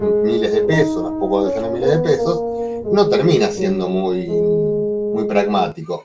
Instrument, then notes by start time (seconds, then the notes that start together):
tuba
0.00 G#3
0.71 D#4
1.43 C#4
1.81 B3
2.17 A#3
2.84 G#3
3.56 F#3
4.27 G#3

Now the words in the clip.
miles de pesos, unos pocos decenas de miles de pesos, no termina siendo muy, muy pragmático.